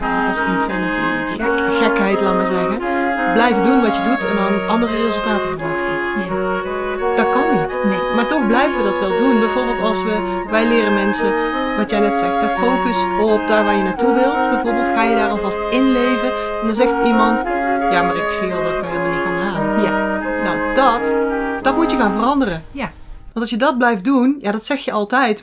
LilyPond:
<<
  \new Staff \with { instrumentName = "flute" } { \time 4/4 \tempo 4 = 86 gis'8 ais'8 c''4 cis''4 dis''4 | f''4 fis''8 f''8 dis''2 | cis''2 fis''4 gis''4~ | gis''4 ais''2 gis''4~ |
gis''4 f''4 ais''4 gis''4 | fis''4 f''4 dis''2 | fis''4 f''4 dis''4 cis''4 | dis''4 c''4 ais'4 gis'4 | }
  \new Staff \with { instrumentName = "oboe" } { \time 4/4 dis'4 gis'4 fis'8 f'8 dis'4 | gis'4 cis''2 c''4 | gis'4 ais'8 b'8 cis''4 dis''4 | cis''2. c''4 |
dis''4 cis''2 c''4 | ais'4 gis'8 ais'8 c''2 | ais'4 gis'8 cis''4 c''8 gis'4 | ais'4 gis'4. g'8 dis'4 | }
  \new Staff \with { instrumentName = "clarinet" } { \time 4/4 c'8 cis'8 dis'4 cis'4 gis'8 fis'8 | f'8 dis'8 cis'4 ais'4 gis'8 fis'8 | f'4 fis'2. | f'4 fis'4. f'8 dis'4~ |
dis'4 gis'4 fis'8 f'8 dis'4 | cis'8 dis'8 f'8 g'8 gis'2 | cis'8 dis'8 f'16 fis'16 gis'4 fis'8 f'4 | dis'2 cis'4 c'4 | }
  \new Staff \with { instrumentName = "bassoon" } { \time 4/4 gis2 ais4 c'4 | cis'8 c'8 ais8 gis8 fis4 gis4 | cis4 fis8 gis8 ais4 b4 | cis'8 b8 ais8 gis8 fis4 gis4 |
ais8 c'8 cis'4 fis4 gis4 | ais8 c'8 cis'4 gis2 | ais8 c'8 cis'4 gis4 cis4 | g4 gis4 dis4 gis,4 | }
>>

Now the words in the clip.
was insanity, Gek. gekheid, laat maar zeggen. Blijven doen wat je doet en dan andere resultaten verwachten. Ja. Dat kan niet. Nee. Maar toch blijven we dat wel doen. Bijvoorbeeld als we, wij leren mensen, wat jij net zegt, hè, focus op daar waar je naartoe wilt. Bijvoorbeeld ga je daar alvast inleven. En dan zegt iemand, ja, maar ik zie al dat ik dat helemaal niet kan halen. Ja. Nou, dat, dat moet je gaan veranderen. Ja. Want als je dat blijft doen, ja, dat zeg je altijd.